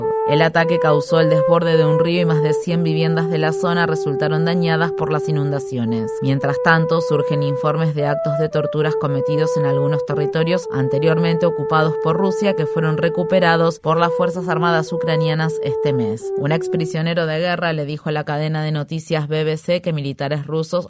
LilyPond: \new Staff \with { instrumentName = "horn" } { \time 4/4 \tempo 4 = 113 a'4 b'4 c''4 b'4 | a'4 g'2.~ | g'2. a'4 | b'2. e''4 |
d''8 a'8 b'2 g'8 b'8 | a'1~ | a'2 b'4 fis'4 | b'4 a'4. g'8 fis'4 | }